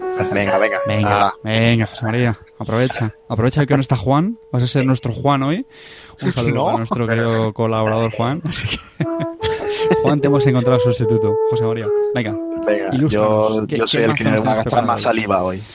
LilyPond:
\new Staff \with { instrumentName = "horn" } { \time 4/4 \tempo 4 = 147 fis'4 cis''4. b'8 a'4~ | a'1~ | a'1~ | a'1~ |
a'1~ | a'2 e'4 a'8 gis'8 | a'4 gis'4 b'4 a'4~ | a'4 gis'4 e'2 | }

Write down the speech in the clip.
Venga, venga. Venga, José María, aprovecha. Aprovecha que no está Juan, vas a ser nuestro Juan hoy. Un saludo No. a nuestro querido colaborador Juan. Así que, Juan, te hemos encontrado sustituto, José María. Venga, Venga, yo, ¿Qué- yo soy el que me va a gastar más saliva hoy.